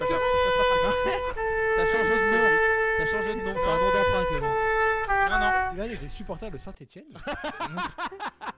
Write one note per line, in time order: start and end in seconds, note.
0.00 1.32 B4
1.36 3.54 A4
3.54 4.41 B4
4.41 5.07 A4
5.07 5.29 G4
5.29 5.74 F#4